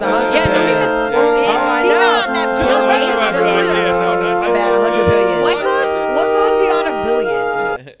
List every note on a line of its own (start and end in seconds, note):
0.00 1.11 A3
0.00 1.09 D#4
0.00 1.11 C5
0.00 4.43 F5
1.09 2.22 A#3
1.09 2.20 D4
1.09 2.22 A#4
2.22 3.30 A3
2.22 3.33 C4
2.22 3.34 C5
3.30 4.41 F3
3.30 5.56 F4
3.30 4.45 A4
4.43 5.55 A#3
4.43 7.76 A#4
4.43 5.54 D5
5.55 7.76 D#3
5.55 7.24 G4
5.55 7.23 D#5
7.23 7.76 G#4
7.23 7.76 F5